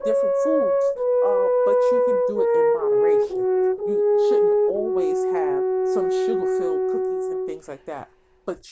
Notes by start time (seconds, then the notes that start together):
0.00 C#5
0.96 B4
2.35 A#4
2.78 G#4
3.29 F#4
3.78 G#4
4.74 F#4